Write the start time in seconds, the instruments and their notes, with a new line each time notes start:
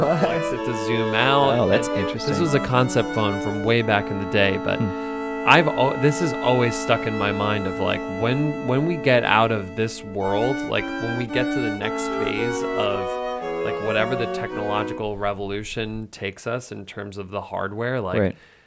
0.00 bassoon G#3, clarinet B3, violin B4 E5
0.28 clarinet E4, violin D5
0.53 bassoon A3, violin A4 C#5
1.61 bassoon B3, clarinet D4, violin D5
1.89 violin G#4
2.15 bassoon A3, clarinet C#4, violin A4 E5
2.44 bassoon G3
2.69 bassoon F#3, clarinet D4, violin F#5
2.98 bassoon E3
3.21 bassoon D3
3.76 bassoon A3, clarinet C#4, violin E5
10.18 clarinet D4, bassoon D4, violin F#5
10.72 bassoon C#4, clarinet E4, violin G5
11.26 clarinet D4, bassoon D4, violin F#5
11.78 bassoon A3, clarinet C#4, violin E5
12.08 violin G4
12.34 bassoon A#3, violin F#4 F#5
12.61 violin E5
12.85 clarinet B3, bassoon B3, violin D#5
13.39 bassoon E3, violin G#4 C#5
13.64 clarinet A#3
13.80 clarinet G#3
13.94 bassoon F#3, clarinet A#3, violin F#4
14.46 bassoon B2, clarinet D#4, violin B4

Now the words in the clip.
flex it to zoom out. Oh, that's And interesting. This was a concept phone from way back in the day, but Hmm. I've al- this is always stuck in my mind of like when when we get out of this world, like when we get to the next phase of like whatever the technological revolution takes us in terms of the hardware, like Right.